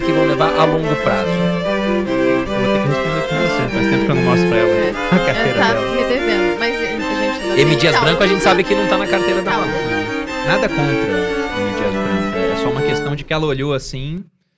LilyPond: <<
  \new Staff \with { instrumentName = "violin" } { \time 4/4 \tempo 4 = 146 c''4 d''4 e''4 d''4~ | d''4 c''4 d''4 e''4 | f''4 g''4 gis''4 c''4 | f''2 dis''4 f''4 |
g''4 a''4 ais''4 f''4 | g''4 a''4 ais''4 g''4~ | g''4 a''4 g''4 fis''4~ | fis''4 e''2 fis''4 | }
  \new Staff \with { instrumentName = "violin" } { \time 4/4 g'2 c''2 | b'4 g'4 b'4 c''4~ | c''4 ais'4 a'2 | b'8 c''8 d''4 c''4 ais'4~ |
ais'4 c''4 d''4. c''8 | ais'4 c''4 d''4 ais'4~ | ais'4 c''4 ais'8 a'4. | b'2 a'2 | }
  \new Staff \with { instrumentName = "viola" } { \time 4/4 e'4 d'4 a'2 | g'8 f'8 e'4 g'2 | c'8 d'8 e'4 f'2 | gis'4 g'2 f'4 |
dis'2 f'4 ais'8 gis'8 | g'8 f'8 dis'4 f'4 dis'4~ | dis'2 e'4 d'4~ | d'2 cis'4 a4 | }
  \new Staff \with { instrumentName = "cello" } { \time 4/4 c'4 b4 a8 g8 f4 | g4 c4 g4 c'8 ais8 | a4 g4 f4 f'8 dis'8 | d'8 c'8 b8 g8 c'4 d'4 |
dis'4 c'4 ais2 | dis'8 d'8 c'4 ais4 dis4 | dis'8 cis'8 c'4 cis'4 d'8 cis'8 | b8 a8 g4 a4 d4 | }
>>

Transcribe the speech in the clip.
que vão levar a longo prazo? Eu vou ter que responder por A você. sua, Faz tempo e- que eu não mostro pra ela É. a carteira É, tá dela. me devendo. Mas eh, a gente ainda M. tem Dias Branco a gente Itaúsa. sabe que não tá na carteira da Malu. Itaúsa. É. Nada contra M. Dias Branco. É é só uma questão de que ela olhou assim.